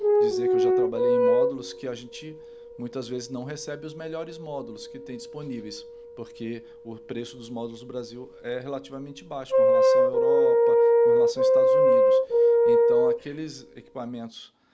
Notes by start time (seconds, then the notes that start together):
0.00 G#4
0.30 F#4
0.94 B4
1.54 A#4
9.50 C5
10.13 A#4
11.35 C5
12.29 A#4